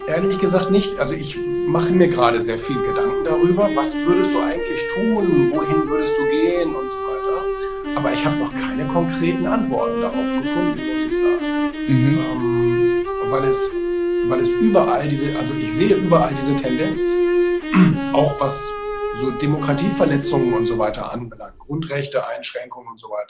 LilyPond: \new Staff \with { instrumentName = "viola" } { \time 4/4 \tempo 4 = 92 g'2 f'2 | g'4 f'8 dis'8 d'4 ais'4 | f'8 g'8 a'4 g'2 | d'4 c'2 ais8 c'8 |
d'8 dis'8 f'8 d'8 dis'4 f'4 | g'4 f'2 dis'4~ | dis'4 cis'8 dis'8 f'4 dis'8 cis'8 | gis'2 cis'4 f'4 | }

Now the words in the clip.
Ehrlich gesagt nicht. Also ich mache mir gerade sehr viel Gedanken darüber, was würdest du eigentlich tun, wohin würdest du gehen und so weiter. Aber ich habe noch keine konkreten Antworten darauf gefunden, muss ich sagen. Mhm. Ähm, weil, es, weil es überall diese, also ich sehe überall diese Tendenz. Auch was so Demokratieverletzungen und so weiter anbelangt, Grundrechte, Einschränkungen und so weiter.